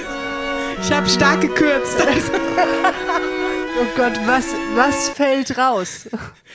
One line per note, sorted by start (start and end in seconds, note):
0.00 0.75 A#3
0.00 0.76 C#5
0.00 0.73 F#5
0.06 0.76 C#4
0.74 1.46 F#3
0.74 2.19 F#4
0.74 1.47 A#4
0.74 1.47 E5
1.46 2.19 B3
1.46 2.19 B4
1.46 2.22 D#5
2.19 2.93 C#4
2.19 2.93 E4
2.19 2.92 A#4
2.19 2.93 C#5
2.93 3.67 D#4
2.93 3.66 F#4
2.93 4.39 B4
2.93 3.66 F#5
3.66 4.41 E4
3.66 5.13 E4
3.66 4.39 G#5
4.41 5.13 C#4
4.41 5.13 C#5
4.41 5.13 A5